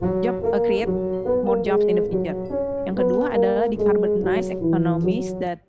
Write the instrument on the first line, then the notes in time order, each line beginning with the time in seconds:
tuba
0.01 F#3
0.42 A#3
0.85 F#3
1.25 B3
1.45 A#3
1.64 G#3
2.11 F#3
2.49 C#4
2.96 B3
3.32 A#3
3.78 G#3
4.22 F#3
4.60 E3
5.04 F#3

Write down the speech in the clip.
job uh, create more jobs in the future. Yang kedua adalah decarbonize economies that